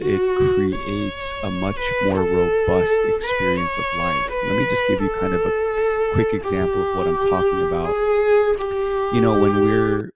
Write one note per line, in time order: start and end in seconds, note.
0.01 0.71 F#4
0.71 1.76 C#5
1.76 2.12 B4
2.16 3.23 A4
3.23 3.56 B4
3.56 4.28 C#5
4.28 4.98 B4
4.98 6.41 A4
6.43 7.84 G4
7.84 8.55 G#4
8.58 10.01 G4